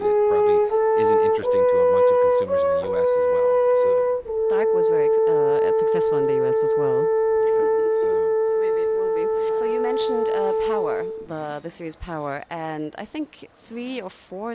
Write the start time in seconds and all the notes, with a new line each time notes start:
0.00 G#4
0.70 A4
1.43 B4
2.47 C#5
2.83 B4
4.25 A4